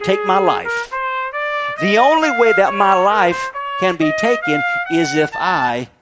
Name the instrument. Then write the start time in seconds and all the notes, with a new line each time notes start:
trumpet
0.00 G#4
0.64 A#4
0.91 C5
1.32 D5
1.76 D#5
2.21 F5
2.65 C#5
3.10 A#4
3.30 C5
3.53 C#5
3.99 D#5
4.41 F5
4.85 F#5
5.31 A5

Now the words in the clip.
take my life. The only way that my life can be taken is if I